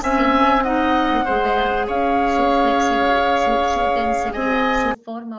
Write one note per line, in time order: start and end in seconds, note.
0.00 1.26 C4
0.00 0.62 C#4
0.00 0.63 E5
0.00 0.62 G#5
0.62 1.24 D#4
0.62 1.24 D#5
0.62 1.86 F#5
1.24 1.89 G#3
1.24 4.94 G#4
1.24 1.86 C5
1.86 4.34 C#4
1.86 4.32 C#5
1.86 4.32 F5
4.32 4.94 C4
4.32 4.94 D#5
4.32 4.94 G#5